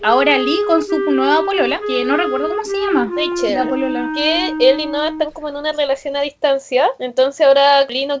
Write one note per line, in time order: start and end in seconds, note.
0.00 0.86 G#4
0.86 1.74 G4
1.78 2.65 G#4
2.65 3.07 G4
3.07 3.51 F4
3.51 5.27 D#4